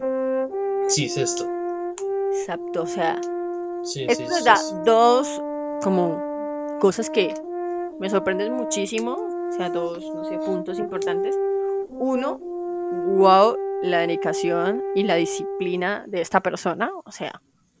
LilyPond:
\new Staff \with { instrumentName = "horn" } { \time 4/4 \tempo 4 = 121 c'4 g'4 f'2 | g'4 f'2. | dis'2 d'2~ | d'2 dis'4 f'4 |
dis'2 f'2 | dis'4. f'8 g'2 | c'4 f'2 g'4~ | g'1 | }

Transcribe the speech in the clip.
Sí, es esto. Exacto, o sea, Sí, esto sí, nos sí, da sí. dos como cosas que me sorprenden muchísimo, o sea, dos, no sé, puntos importantes. Uno, wow, la dedicación y la disciplina de esta persona, o sea,